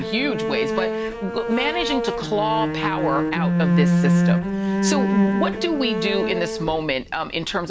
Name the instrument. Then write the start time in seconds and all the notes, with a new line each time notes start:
cello
0.00 A3
1.12 A#3
2.21 D#3
3.34 F3
4.41 G3
5.55 A3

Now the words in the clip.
huge ways, but managing to claw power out of this system. So, what do we do in this moment um, in terms